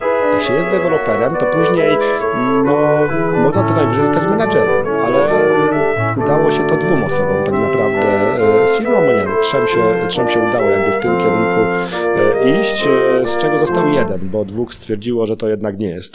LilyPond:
<<
  \new Staff \with { instrumentName = "trumpet" } { \time 4/4 \tempo 4 = 136 e''2. d''4 | e''8 d''8 cis''4 b'2 | a'2 d''4 cis''4 | d''4 e''4 d''2~ |
d''4 e''2 f''4 | e''4 c''2 d''4 | e''4 f''2 d''4 | dis''2 d''4 c''4 | }
  \new Staff \with { instrumentName = "horn" } { \time 4/4 b'4 cis''2 b'4~ | b'4 a'2 gis'4 | e'4 fis'8 g'8 a'4 e'4 | fis'4 g'8 e'8 fis'2 |
g'2. a'4 | b'4 a'2 f'4 | g'4 a'2 f'4 | g'4 f'2. | }
  \new Staff \with { instrumentName = "trombone" } { \time 4/4 gis'2 fis'2 | e'2 fis'4 e'8 d'8 | cis'4 d'4 a8 b8 cis'8 b8 | a8 d'4 cis'8 a2 |
b4 c'4 d'4 c'4 | b4 e'4 f'4 d'4 | ais4 c'2 ais4~ | ais4 c'4 ais4 a4 | }
  \new Staff \with { instrumentName = "tuba" } { \time 4/4 e'8 d'8 cis'8 b8 ais4 b8 a8 | gis4 a4 d4 e4 | a,4 d8 e8 fis8 g8 a8 g8 | fis8 d8 a8 a,8 d2 |
g4 c'4 b4 a4 | gis4 a4 f4 ais4 | g4 f2 ais8 gis8 | g4 a4 ais4 f4 | }
>>